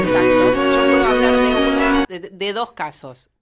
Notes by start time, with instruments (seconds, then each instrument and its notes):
0.00 cello B2, viola D#4, violin F#4 B4
0.53 cello A#3, viola C#4, violin C#5
1.06 cello B3, viola B3, violin D#5
1.55 cello A#3, viola C#4
1.79 violin E5
1.93 violin F#5